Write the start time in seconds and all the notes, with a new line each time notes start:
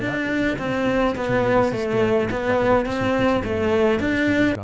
0.00 D4
0.58 C4
1.16 B3
1.72 A3
2.30 B3
2.85 C4
3.44 A3
3.99 D4